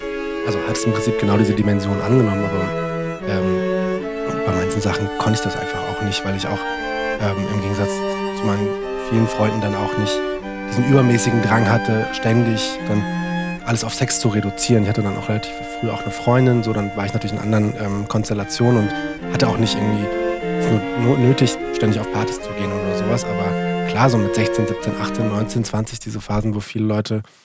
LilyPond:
<<
  \new Staff \with { instrumentName = "violin" } { \time 4/4 \tempo 4 = 75 cis''2 e''2 | cis''4 e''4 fis''2 | g''4 ais''2 a''4~ | a''4 g''2. |
gis''4 f''2.~ | f''2. g''4 | f''1 | dis''4 f''4 cis''4 dis''4 | }
  \new Staff \with { instrumentName = "violin" } { \time 4/4 gis'4 a'4 b'2 | a'1 | ais'8 c''8 d''2 dis''4 | d''4 b'2 c''4~ |
c''4 ais'2.~ | ais'1 | a'8 ais'8 c''8 a'8 ais'4 gis'8 ais'8 | c''2 ais'2 | }
  \new Staff \with { instrumentName = "viola" } { \time 4/4 e'4. fis'8 gis'2 | fis'4 cis'4 d'2~ | d'4 g'2. | fis'4 d'2 dis'4~ |
dis'4 d'2.~ | d'2. dis'8 d'8 | c'4 f'8 dis'8 cis'8 dis'8 f'8 fis'8 | gis'4 a'4 f'4 dis'4 | }
  \new Staff \with { instrumentName = "cello" } { \time 4/4 cis'8 b8 a4 gis4 e4 | fis4 a4 d'2 | ais8 a8 g2 c'4 | d'4 g2 c'4 |
f4 ais2.~ | ais2. dis4 | f8 g8 a8 f8 ais8 c'8 cis'4 | gis8 fis8 f4 ais4 g4 | }
>>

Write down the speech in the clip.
also hat es im Prinzip genau diese Dimension angenommen, aber ähm, bei manchen Sachen konnte ich das einfach auch nicht, weil ich auch ähm, im Gegensatz zu meinen vielen Freunden dann auch nicht diesen übermäßigen Drang hatte, ständig dann alles auf Sex zu reduzieren. Ich hatte dann auch relativ früh auch eine Freundin, so dann war ich natürlich in anderen ähm, Konstellationen und hatte auch nicht irgendwie es nur, nur nötig, ständig auf Partys zu gehen oder sowas. Aber klar, so mit 16, 17, 18, 19, 20, diese Phasen, wo viele Leute